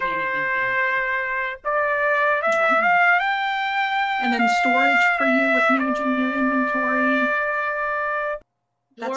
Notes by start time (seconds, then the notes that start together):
0.00 C5
1.64 D5
2.41 E5
2.82 F5
3.19 G5
4.38 F5
5.18 E5
5.79 D5